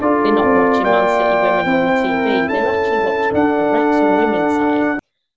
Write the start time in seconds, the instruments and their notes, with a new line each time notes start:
0.00 tuba D4, trombone F4, horn A4, trumpet D5
0.43 tuba C4
0.82 tuba A#3, horn D5, trumpet G5
1.65 tuba C4, trombone E4, horn C5
2.09 horn A#4
2.47 tuba C#4, horn A4, trumpet A5
3.31 trombone D4, tuba D4, trumpet F#5